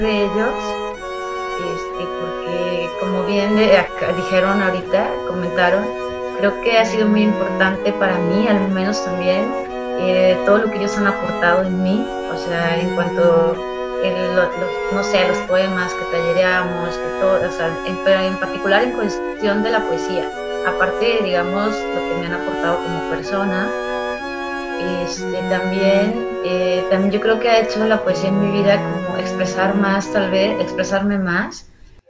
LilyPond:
<<
  \new Staff \with { instrumentName = "violin" } { \time 4/4 \tempo 4 = 62 dis''4 fis''4 dis''4. e''8 | fis''4 dis''2 cis''4 | b'4 cis''4 dis''4 e''4 | fis''2 dis''4 f''4 |
fis''4 gis''2. | fis''2 f''4 fis''4 | gis''2 fis''4 cis''4 | dis''4 cis''2 b'4 | }
  \new Staff \with { instrumentName = "saxophone" } { \time 4/4 b'4 cis''4. b'4. | cis''4 b'2 ais'4 | gis'4 fis'2 gis'4 | fis'4 ais'4 b'2 |
cis''4 dis''4 cis''4. b'8 | a'4 d''4 cis''8 b'8 a'4 | d''4 cis''8 b'8 ais'4 fis'4~ | fis'4 gis'4 fis'8 e'8 dis'4 | }
  \new Staff \with { instrumentName = "horn" } { \time 4/4 gis'4 fis'2 gis'4 | fis'2.~ fis'8 e'8 | dis'4 cis'4 b2 | cis'4 fis'2 gis'4 |
fis'2. f'4 | fis'4 gis'2 fis'4~ | fis'4 f'4 fis'2 | b2 ais4 fis4 | }
  \new Staff \with { instrumentName = "cello" } { \time 4/4 gis4 ais4 b4 ais8 gis8 | ais4 b2 fis4 | gis4 ais4 b4 gis4 | ais4 fis4 b4 ais8 gis8 |
ais4 b4 cis'4. d'8~ | d'4 b4 cis'4 d'8 cis'8 | b4 cis'4 fis4 ais4 | b4 e4 fis4 b,4 | }
>>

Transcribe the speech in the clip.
de ellos, este, porque como bien dijeron ahorita, comentaron, creo que ha sido muy importante para mí, al menos también, eh, todo lo que ellos han aportado en mí, o sea, en cuanto, los, no sé, los poemas que tallereamos, que todo, o sea, en, pero en particular en cuestión de la poesía, aparte, digamos, lo que me han aportado como persona, este, también, eh, también yo creo que ha hecho la poesía en mi vida como expresar más, tal vez, expresarme más,